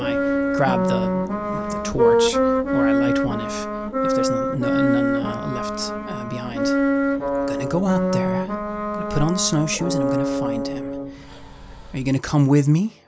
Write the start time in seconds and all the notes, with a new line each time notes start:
0.00 C#4
0.65 F#3
1.28 G#3
1.97 A#3
2.32 C4
2.64 C#4
3.27 G#3
3.91 C4
4.60 C#4
5.22 G#3
6.53 C#4
7.18 C#3
7.85 F#3
8.47 G#3
9.78 C#3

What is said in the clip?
I grab the the torch, or I light one if if there's none, no, none uh, left uh, behind. I'm gonna go out there. I'm gonna put on the snowshoes and I'm gonna find him. Are you gonna come with me?